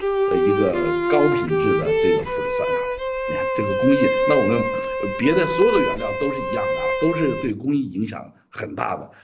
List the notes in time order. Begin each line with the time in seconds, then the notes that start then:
0.00 G4
0.73 F4
1.48 G4
1.84 A4
2.25 B4
2.97 C5
5.21 B4
5.97 C5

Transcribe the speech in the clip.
呃一个高品质的这个腐质酸钠来。你看这个工艺，那我们别的所有的原料都是一样的啊，都是对工艺影响很大的。